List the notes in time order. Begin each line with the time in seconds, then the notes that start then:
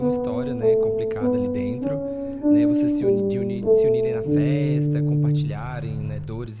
0.00 B3
0.60 A3
1.21 B3
1.81 C#4
2.41 D4
3.01 G3
3.64 A3
4.25 D3